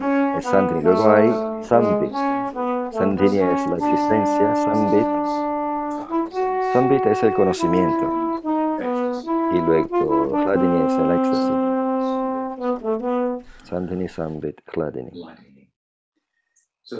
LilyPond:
\new Staff \with { instrumentName = "saxophone" } { \time 4/4 \tempo 4 = 143 cis'4 b4 a2 | gis4 cis'4 b4 a8 b8 | cis'4 d'2.~ | d'2~ d'8 e'8 fis'4~ |
fis'2 e'2 | dis'4 b4 e'4. f'8 | e'8 d'8 c'2.~ | c'2 b8 a8 b4 | }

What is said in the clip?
es Sandhini. Luego hay Sambit. Sandhini es la existencia, Sambit. Sambit es el conocimiento. Y luego Hladini es el éxtasis. Sandhini, Sambit, Hladini.